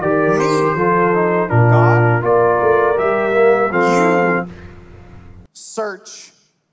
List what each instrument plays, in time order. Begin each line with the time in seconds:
0.00 tuba D#3, trombone G4, horn A#4, trumpet D5
0.39 trumpet C5
0.74 tuba F3, trombone F4, horn A4
1.14 trombone D#4
1.48 tuba A#2, trombone D4, horn F4, trumpet A#4
2.21 tuba A#3, trombone F4, horn A#4, trumpet D5
2.60 tuba A3
2.96 tuba G3, trombone G4, trumpet E5
3.32 trombone A#3
3.71 tuba F3, trombone C4, horn A4, trumpet F5